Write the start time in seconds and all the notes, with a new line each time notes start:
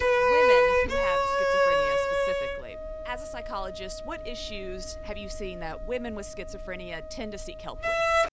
0.00 B4
0.89 C#5
2.61 D#5
7.82 E5